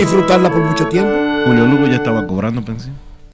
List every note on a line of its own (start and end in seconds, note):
0.00 0.47 G#3
0.00 0.92 E4
0.00 0.48 B4
0.00 0.46 E5
0.47 0.93 A3
0.47 2.32 A4
0.47 0.93 C#5
0.93 2.30 D3
0.93 2.30 D4
0.93 2.30 F#5